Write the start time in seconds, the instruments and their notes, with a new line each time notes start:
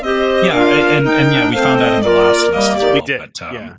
0.00 bassoon C4, clarinet G4 C5, violin D#5
0.50 bassoon D4, clarinet F4 A#4, violin F5
1.02 clarinet D#4, bassoon D#4, violin G5
1.29 clarinet D4
1.51 bassoon A3, clarinet C4 C5, violin F5
1.77 violin D#5
2.01 bassoon A#3, clarinet F4 A#4, violin D5
2.50 bassoon G3, clarinet A#3, violin D#5
2.75 bassoon D#3, clarinet G4, violin D5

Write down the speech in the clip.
yeah, and and yeah, we found that in the last list as well. We did, but um, yeah.